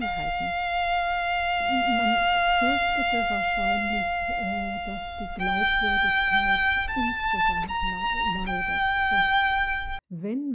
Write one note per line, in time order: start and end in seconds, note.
0.00 5.38 F5
5.38 6.87 G5
6.87 7.64 A5
7.68 8.45 A#5
8.46 9.99 G5